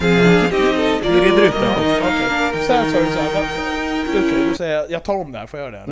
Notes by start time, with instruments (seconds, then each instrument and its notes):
0.00 cello F3, viola C4, violin G#4 F5
0.23 viola D4
0.50 cello C4, viola D#4, violin G4 D#5
0.76 violin A4
1.01 cello A#3, viola F4, violin A#4 D5
1.26 cello G#3
1.51 cello G3, viola A#3, violin D#5
1.76 cello D#3, viola D#4
2.02 cello A#3, violin F5
2.27 viola D4
2.52 cello D#3, viola D#4, violin G5
3.55 cello D#4
4.06 cello C#4, viola E4